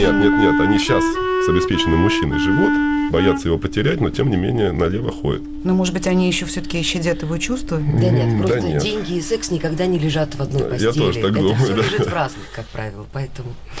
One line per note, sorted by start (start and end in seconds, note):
0.01 0.85 D4
0.85 1.13 E4
1.13 1.70 F#4
1.70 2.27 E4
2.28 3.13 D4
3.13 3.39 C#4
3.39 12.44 D4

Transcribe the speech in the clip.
Нет, нет, нет, они сейчас с обеспеченным мужчиной живут, боятся его потерять, но тем не менее налево ходят. Ну, может быть, они еще все-таки щадят его чувства? Да нет, просто Да нет. деньги и секс никогда не лежат в одной Я постели. тоже так это думаю, все да. лежит в разных, как правило, поэтому...